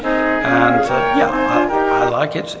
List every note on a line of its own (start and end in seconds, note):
0.00 0.41 C4
0.00 0.42 D#4
0.00 0.83 G#4
0.00 0.45 D#5
0.41 0.83 C#4
0.41 0.65 C#4
0.48 0.87 F5
0.65 0.75 C4
0.75 0.85 G#4
0.83 1.30 A#3
0.83 1.27 A#4
0.83 1.25 C#5
0.83 1.30 G5
1.25 1.49 C4
1.25 1.48 D#4
1.25 1.67 C5
1.25 1.69 G#5
1.49 1.70 D4
1.49 1.70 F4
1.67 2.12 D#4
1.67 2.12 G4
1.67 2.10 A#4
1.67 2.11 G5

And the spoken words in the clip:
And yeah, I, I, like it.